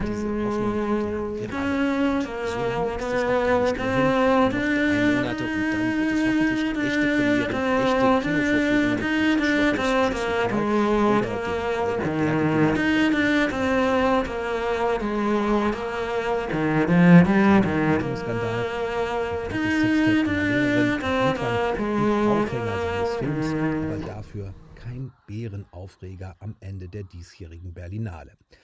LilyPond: \new Staff \with { instrumentName = "cello" } { \time 4/4 \tempo 4 = 80 gis2 cis'4 ais4 | b4 c'4 d'4 dis'4~ | dis'4 d'4 c'4 d'4 | dis'8 d'8 c'8 ais8 gis4 ais4 |
dis4 dis'8 d'8 c'4 ais4 | gis4 ais4 dis8 f8 g8 dis8 | ais2 dis'4 d'4 | c'8 ais8 gis4 ais4 dis4 | }